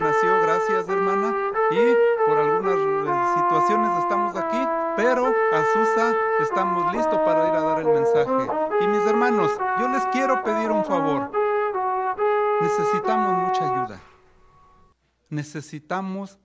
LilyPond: \new Staff \with { instrumentName = "trombone" } { \time 4/4 \tempo 4 = 138 a'2 g'4. a'8 | ais'4 a'4 g'4 f'4~ | f'2 e'2 | a'2. f'4 |
dis'2 ais4 c'8 dis'8 | gis'2 fis'2 | e'8 dis'8 cis'4 gis'4 fis'4 | gis'2 fis'2 | }